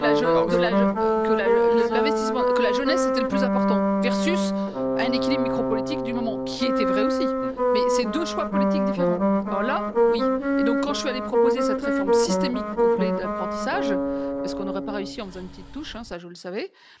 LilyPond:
\new Staff \with { instrumentName = "bassoon" } { \time 4/4 \tempo 4 = 127 d8 e8 f8 g8 a4 ais4 | a4 b4 c'4 g4~ | g2 c2~ | c2 c'2 |
b4 gis4 g4 f8 g8 | gis4 ais8 c'8 cis'4 gis4 | ais8 c'8 cis'8 ais8 fis8 gis8 ais8 fis8 | gis4 cis2. | }